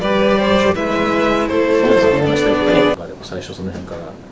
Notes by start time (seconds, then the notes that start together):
0.00 G3 G4 B4 D5
0.37 C5
0.75 G#3 E4 B4 E5
1.48 A3 A4 C5
2.23 B3 D4 D5
2.59 G#4